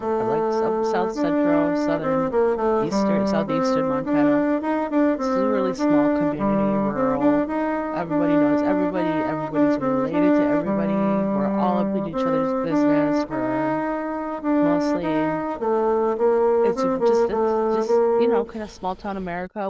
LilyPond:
\new Staff \with { instrumentName = "bassoon" } { \time 4/4 \tempo 4 = 104 a2 d'4. c'8 | ais8 a8 g4 c'4 d'4 | dis'8 d'8 c'4 d'4 g4 | c'8 d'8 dis'4 d'4. dis'8~ |
dis'8 d'8 c'8 d'4 g4.~ | g4 c'4 d'4 dis'4~ | dis'4 d'4 dis'4 a4 | ais4 c'8 ais8 a4 ais4 | }